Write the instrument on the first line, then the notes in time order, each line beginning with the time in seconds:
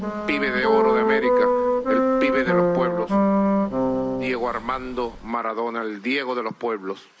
bassoon
0.00 G#3
0.61 A3
1.20 B3
1.84 C4
2.45 F3
3.08 G3
3.69 C3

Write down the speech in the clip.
pibe de oro de América, el pibe de los pueblos, Diego Armando Maradona, el Diego de los pueblos,